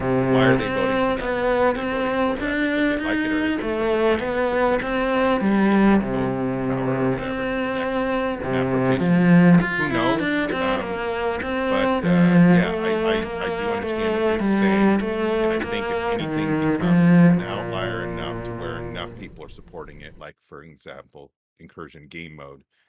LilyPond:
\new Staff \with { instrumentName = "cello" } { \time 4/4 \tempo 4 = 100 c4 c'4 b4 c'4 | d'4 dis'4 a4 b4 | c'4 g4 c2 | c'2 c4 f4 |
f'8 e'8 d'8 c'8 ais4 c'4 | f4 a4 ais4 a4 | g4 a4 ais4 dis4 | f4 ais,2. | }